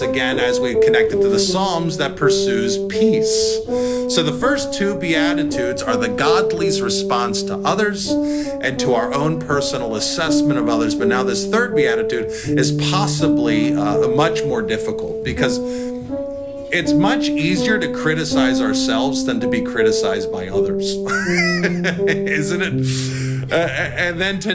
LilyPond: \new Staff \with { instrumentName = "tuba" } { \time 4/4 \tempo 4 = 82 c'8 b8 a8 g8 fis4 g4 | a4 b4 cis'4 d'8 cis'8 | b8 a8 g2 d'8 cis'8 | b4 cis'4 d'4 g4 |
a4 d4 d'4 a4~ | a4 b4 cis'4 d'4 | b4 c'4. b8 a4 | g4 f4 g4 c4 | }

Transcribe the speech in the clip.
again, as we connect it to the Psalms, that pursues peace. So the first two Beatitudes are the godly's response to others and to our own personal assessment of others. But now this third Beatitude is possibly uh, much more difficult because it's much easier to criticize ourselves than to be criticized by others, isn't it? Uh, and then to